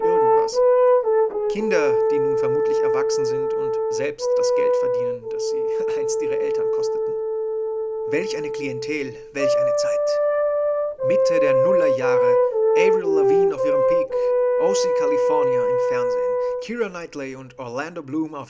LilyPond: \new Staff \with { instrumentName = "horn" } { \time 4/4 \tempo 4 = 115 a'4 b'4 a'8 gis'8 a'4~ | a'1 | b'2 a'2~ | a'1~ |
a'2 d''2~ | d''4 c''2 b'4 | a'4 g'4 c''4 b'4~ | b'1 | }